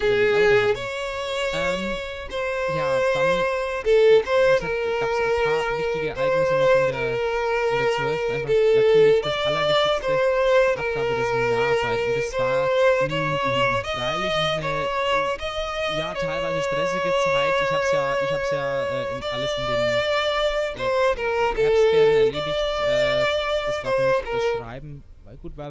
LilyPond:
\new Staff \with { instrumentName = "violin" } { \time 4/4 \tempo 4 = 78 gis'4 cis''2 c''4~ | c''4 a'8 c''8 ais'2 | c''4 ais'2 a'4 | d''4 c''4 ais'2 |
c''4 cis''4 dis''4 cis''4 | dis''4 cis''2.~ | cis''4 d''2 c''8 ais'8 | a'4 d''2 c''8 ais'8 | }